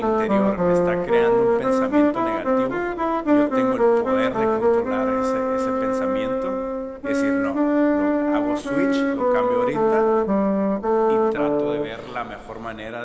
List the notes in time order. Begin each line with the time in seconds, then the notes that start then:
0.00 A3
0.27 G3
0.56 F3
1.07 A#3
1.62 C4
1.90 D4
2.14 E4
2.44 C4
2.69 F4
2.96 E4
3.25 D4
3.49 C4
3.77 A#3
4.04 C4
4.33 A3
4.60 A#3
4.83 C4
7.03 C#4
7.53 D4
8.64 C#4
9.17 B3
9.73 A3
10.26 G3
10.81 A3
11.33 D3